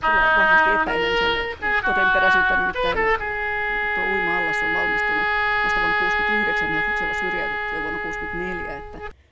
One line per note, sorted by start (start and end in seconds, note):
0.02 0.86 D#4
0.86 1.55 A#4
1.61 1.82 G#4
1.82 2.73 F#4
2.74 2.95 B4
2.95 3.18 A4
3.19 9.10 G#4